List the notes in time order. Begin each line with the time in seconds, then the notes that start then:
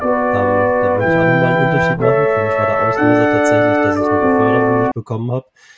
0.00 B3 F#4 B4 D5
0.98 E3 E4 G5
1.98 A3 A4 C#5 E5
2.96 D4 D5 F#5
3.95 F#4 A4 D5
4.21 C4